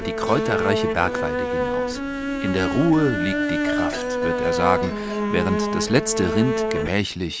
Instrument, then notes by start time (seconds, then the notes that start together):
cello
0.00 A3
0.96 B3
1.94 C#4
2.93 D4
3.93 B3
4.89 G#3
5.87 A3